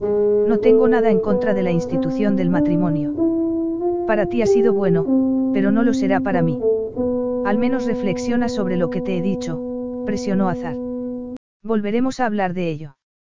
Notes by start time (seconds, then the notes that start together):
0.01 G#3
0.61 A3
1.26 B3
1.90 C4
2.52 D4
3.17 E4
3.79 F4
4.43 G4
5.05 C4
6.31 B3
6.60 A3
6.96 B3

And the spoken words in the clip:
No tengo nada en contra de la institución del matrimonio. Para ti ha sido bueno, pero no lo será para mí. Al menos reflexiona sobre lo que te he dicho, presionó Azar. Volveremos a hablar de ello.